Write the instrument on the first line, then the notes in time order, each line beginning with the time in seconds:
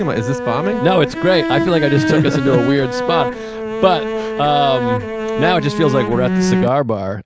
cello
0.00 B3
1.13 E4
1.69 D#4
2.21 C#4
2.79 B3
3.32 A3
4.45 B3
5.01 A3
5.56 G#3
6.13 F#3